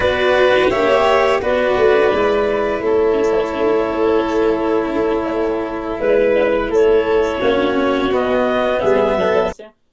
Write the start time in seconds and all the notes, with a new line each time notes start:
0.00 B3 F#4 B4 D5
0.69 A#3 G4 C#5 E5
1.40 B3 F#4 B4 D5
1.77 A3
2.11 G#3 E4
2.80 A3 A4 C#5
6.00 G#3 B4
6.68 A3 A4 C#5
7.40 A#3 C#4 F#4
8.11 B3 D#5
8.80 G3 G#4 E5
9.16 F#3 A4